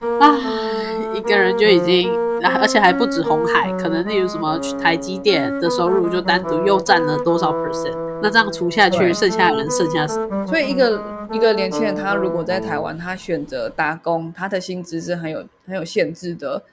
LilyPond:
\new Staff \with { instrumentName = "bassoon" } { \time 4/4 \tempo 4 = 149 ais4 a2 ais4 | f4 ais4 c'4 cis'4 | ais4 fis4 gis4 cis4~ | cis4 cis'4 b8 a8 gis8 fis8 |
e4 b4 e2~ | e2 fis8 gis8 a4 | b4 a8 g8 fis16 gis16 fis8 gis4 | a4 d4 e4 a,4 | }